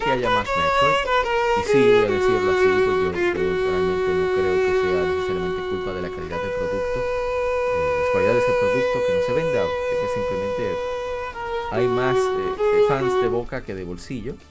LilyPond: \new Staff \with { instrumentName = "violin" } { \time 4/4 \tempo 4 = 143 ais'8 b'8 cis''4. b'8 ais'4 | gis'4 fis'2~ fis'8 f'8 | fis'1~ | fis'2. b'4~ |
b'1~ | b'1~ | b'2. ais'4 | fis'2 gis'4 fis'4 | }